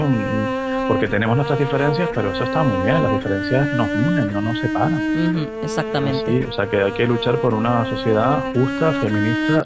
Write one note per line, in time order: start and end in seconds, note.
0.00 1.05 C4
1.07 2.14 A#3
2.15 3.22 C4
3.22 4.30 D4
4.31 5.34 D#4
5.34 6.41 A3
6.43 7.50 A#3
7.51 8.55 C4
8.55 9.08 C#4
9.09 9.60 D#4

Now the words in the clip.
un... Porque tenemos nuestras diferencias, pero eso está muy bien. Las diferencias nos unen, no nos separan. Exactamente. Sí, o sea que hay que luchar por una sociedad justa, feminista,